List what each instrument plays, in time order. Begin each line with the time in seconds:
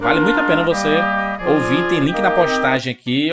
0.00 bassoon A#3, clarinet D4, oboe F4, flute A#4
0.34 bassoon G#3
0.69 bassoon G3, clarinet A#3, oboe G4, flute D#5
1.38 bassoon F3, clarinet F4, oboe G#4, flute D5
2.06 bassoon D#3, clarinet A#3, oboe G4, flute D#5
2.45 clarinet C4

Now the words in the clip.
Vale muito a pena você ouvir. Tem link na postagem aqui.